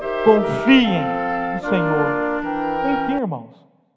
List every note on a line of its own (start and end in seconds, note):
0.00 0.81 D#3
0.00 0.80 G4
0.00 0.40 C5
0.00 0.81 E5
0.42 0.82 A#4
0.80 1.64 F3
0.80 1.60 C4
0.80 1.62 A4
0.80 1.61 F5
1.61 2.41 A#3
1.61 2.81 D4
1.61 2.42 F4
1.61 2.41 D5
2.41 3.19 E3
2.41 3.19 A#4
2.41 3.19 G5
2.81 3.19 C#4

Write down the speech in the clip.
confiem no Senhor. Enfim, irmãos,